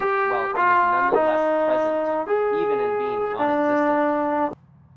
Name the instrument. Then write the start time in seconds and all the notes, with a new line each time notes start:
trombone
0.00 G4
0.56 F4
1.14 D#4
2.26 G#4
3.38 D4